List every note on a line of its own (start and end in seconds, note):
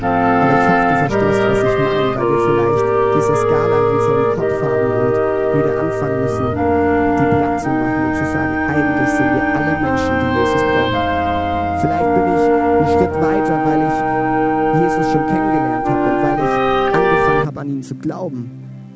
0.00 1.08 F3
0.00 1.09 C4
0.00 1.09 A4
0.00 1.10 F5
1.08 1.62 G3
1.08 2.17 G4
1.08 1.64 A#4
1.08 2.18 D#5
1.63 2.18 G#3
1.63 2.17 C5
2.17 4.36 A#3
2.17 2.71 F4
2.17 9.80 A#4
2.17 4.36 D5
2.73 3.27 G4
3.29 4.36 G#4
4.36 6.55 D#3
4.36 6.52 G4
4.36 6.56 D#5
6.52 7.60 A#3
6.52 7.61 D4
6.52 7.63 F5
7.60 8.70 D#4
7.60 12.01 D#4
7.60 10.91 G5
8.71 9.80 D4
9.81 10.33 C4
9.81 12.01 C5
10.33 10.88 A#3
10.90 11.98 G#3
10.90 13.09 F5
11.98 13.06 A#3
11.98 13.10 D4
11.98 16.36 A#4
13.06 15.25 D#3
13.06 15.82 D#4
13.06 17.45 G5
15.26 15.80 D#4
15.82 16.37 D4
15.82 16.36 F4
16.36 16.92 C4
16.36 17.45 G4
16.36 16.91 D#5
16.91 17.45 A#3
16.91 17.45 D5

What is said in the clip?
aber ich hoffe, du verstehst, was ich meine, weil wir vielleicht diese Skala in unserem Kopf haben und wieder anfangen müssen, die platt zu machen und zu sagen, eigentlich sind wir alle Menschen, die Jesus brauchen. Vielleicht bin ich einen Schritt weiter, weil ich Jesus schon kennengelernt habe und weil ich angefangen habe, an ihn zu glauben.